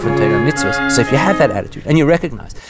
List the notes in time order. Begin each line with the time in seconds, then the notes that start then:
0.00 C#3 F4 G#4 C#5
0.54 C#4 F5
1.05 C4 D#4 D#5